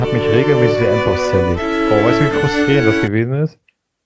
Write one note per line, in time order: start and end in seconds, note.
0.00 0.79 D3
0.00 1.54 F#4
0.00 0.77 A4
0.00 1.56 D5
0.79 1.57 B3
0.79 1.53 B4
1.53 3.07 A4
1.53 2.32 E5
1.60 2.31 C#4
1.60 2.31 E4
2.31 2.69 D4
2.31 3.08 F#5
2.70 3.08 C#4
2.70 3.08 E4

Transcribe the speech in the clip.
hat mich regelmäßig der Endboss zerlegt. Oh, weißt du, wie frustrierend das gewesen ist?